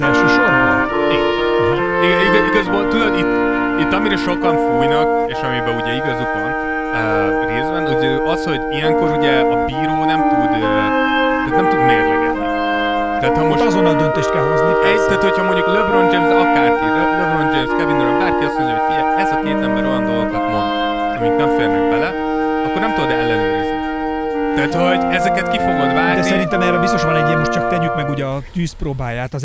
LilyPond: <<
  \new Staff \with { instrumentName = "flute" } { \time 4/4 \tempo 4 = 68 d''2 c''4 ais'4~ | ais'4 f''4 g''2~ | g''2 f''4 g''4 | gis''4 g''4 f''4. dis''8~ |
dis''2 f''4 g''4 | gis''4 g''4 dis''4 f''4~ | f''4 g''2. | f''4. dis''8 d''2 | }
  \new Staff \with { instrumentName = "oboe" } { \time 4/4 f'4 ais'4 a'4 f'4~ | f'4 ais'2.~ | ais'1 | c''4 g'4 c''4 ais'4~ |
ais'1~ | ais'2. c''4 | ais'1~ | ais'4 a'4 f'2 | }
  \new Staff \with { instrumentName = "clarinet" } { \time 4/4 d'8 dis'8 f'4. dis'8 d'4~ | d'2 dis'2~ | dis'2 d'4 dis'4~ | dis'2. d'4 |
g'2 d'4 dis'4 | f'4 dis'2. | d'4 dis'2~ dis'8 d'8 | c'8 ais8 c'4 ais2 | }
  \new Staff \with { instrumentName = "bassoon" } { \time 4/4 ais,8 c8 d8 dis8 f4 ais,4~ | ais,4 ais4 dis'2 | dis2 ais4 dis'8 d'8 | c'4 ais4 gis4 ais4 |
dis2 ais4 dis'4 | d'4 dis'4 g4 gis4 | ais4 dis2. | f2 ais,2 | }
>>